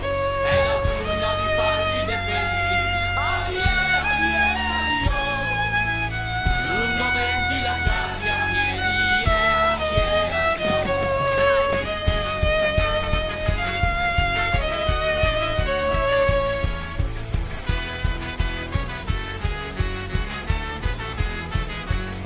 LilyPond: \new Staff \with { instrumentName = "violin" } { \time 4/4 \tempo 4 = 115 cis''2 dis''2 | f''2~ f''8. fis''4 gis''16~ | gis''8. ais''4 gis''2 fis''16~ | fis''2.~ fis''8. gis''16~ |
gis''8. fis''4 e''4 dis''4 e''16~ | e''16 dis''8 cis''2 dis''4~ dis''16~ | dis''2 f''2 | dis''2 cis''2 | }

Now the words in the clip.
È l'autunno di pallide fedi Alie, alie, alio Lungo venti lasciati a piedi